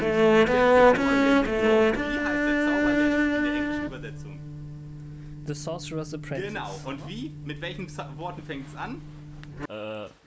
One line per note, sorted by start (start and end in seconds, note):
0.00 0.47 A3
0.47 0.95 B3
0.96 1.44 C#4
1.46 1.94 A3
1.95 3.86 D4
3.86 9.66 D3